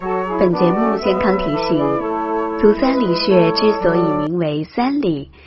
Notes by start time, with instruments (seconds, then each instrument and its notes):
0.00 bassoon F#3, saxophone F#4 A4, flute C#5
0.24 saxophone E4 G#4
0.50 bassoon B3, saxophone D4 F#4, flute D5
0.75 bassoon A3, saxophone C#4
0.96 bassoon G#3, saxophone B3 B4, flute E5
1.24 bassoon F#3
1.50 bassoon E3, saxophone E4 A4
1.76 saxophone G#4, flute D5
1.98 bassoon A3, saxophone A4, flute C#5
2.76 bassoon G#3, saxophone B4, flute B4
3.28 bassoon A3, saxophone A4, flute C#5
3.53 bassoon G#3
3.79 bassoon F#3, saxophone F#4, flute D5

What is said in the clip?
本节目健康提醒：足三里穴之所以名为三里，